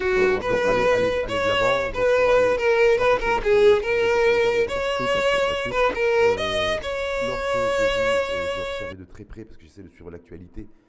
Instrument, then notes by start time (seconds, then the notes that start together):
violin
0.00 F#4
0.41 B4
1.28 C#5
1.93 B4
2.57 A#4
2.97 B4
3.20 A#4
3.43 G#4
3.82 A#4
4.68 C#5
5.71 B4
5.95 A#4
6.37 D#5
6.82 C#5